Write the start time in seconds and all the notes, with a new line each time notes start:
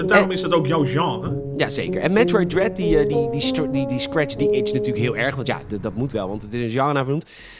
0.00 F#3
1.25 C#3
1.85 F#3
2.17 F3
2.53 F#3
2.80 G#3
3.12 A#3
3.42 C4
3.73 C#4
4.37 G#3
4.98 C#3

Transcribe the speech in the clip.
Daarom en- is dat ook jouw genre. Ja, zeker. En Metroid Dread, die, die, die, die, die scratch die itch natuurlijk heel erg. Want ja, dat moet wel, want het is een genre vernoemd.